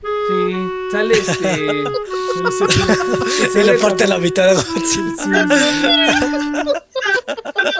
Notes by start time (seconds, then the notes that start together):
0.03 G#4
0.50 F#4
1.55 G#4
2.06 F#4
4.65 E4
5.19 D4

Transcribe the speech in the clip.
Sí, sale este. sale Sephiroth. Se Sale le parte la- la mitad de Godzilla. Sí, sí, sí.